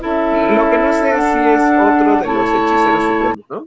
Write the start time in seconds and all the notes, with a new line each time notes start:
0.00 C#4 E4 A4 E5
1.10 D4 F#5
2.23 A3 E4 C#5 A5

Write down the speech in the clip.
Lo que no sé es si es otro de los hechiceros supremos, ¿no?